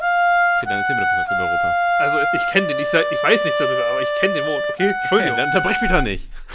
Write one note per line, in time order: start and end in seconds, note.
0.00 0.64 F5
0.64 1.27 F#5
1.27 2.54 F5
2.54 4.77 D5
4.78 6.05 F#5